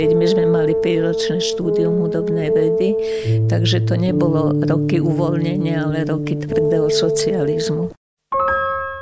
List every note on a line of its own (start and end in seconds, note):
0.00 1.61 A3
1.61 2.42 G#3
2.44 3.24 A3
3.24 4.05 A2
4.07 6.48 D3
6.48 7.89 A3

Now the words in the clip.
My sme mali 5-ročné štúdium hudobnej vedy, takže to nebolo roky uvoľnenia, ale roky tvrdého socializmu.